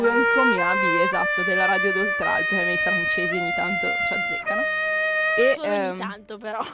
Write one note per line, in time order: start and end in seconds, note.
0.03 0.57 A#4
0.57 1.12 C5
1.12 2.22 D5
2.22 3.32 D#5
3.32 4.43 F5
4.45 5.55 D#5